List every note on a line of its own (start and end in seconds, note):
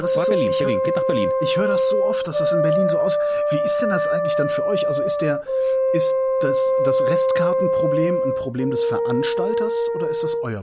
0.00 2.32 C5
2.32 5.44 D5
5.45 8.57 C5
8.57 10.51 A#4